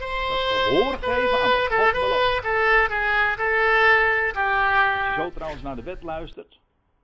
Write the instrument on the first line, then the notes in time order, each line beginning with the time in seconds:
oboe
0.00 C5
1.02 B4
1.70 A4
1.93 B4
2.43 A4
2.89 G#4
3.37 A4
4.34 G4